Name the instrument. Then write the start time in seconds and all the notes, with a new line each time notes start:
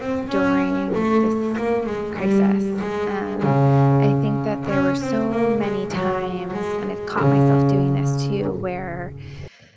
double bass
0.00 C4
0.27 C#4
0.94 A3
1.57 A#3
1.86 G#3
2.17 G3
2.81 G#3
3.43 C#3
4.69 C#4
5.00 C4
5.31 A#3
5.61 G#3
5.94 F#3
6.53 G#3
7.20 C#3